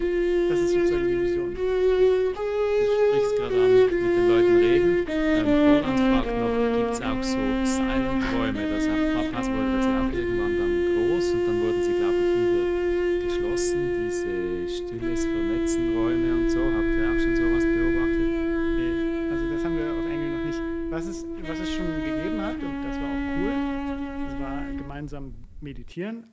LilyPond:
\new Staff \with { instrumentName = "viola" } { \time 4/4 \tempo 4 = 77 f'2 fis'4 gis'4~ | gis'8 fis'8 f'4. dis'8 d'8 c'8 | ais4 c'2 dis'4 | c'4 f'2.~ |
f'2.~ f'16 e'8.~ | e'1~ | e'2.~ e'8 dis'8~ | dis'4 cis'2. | }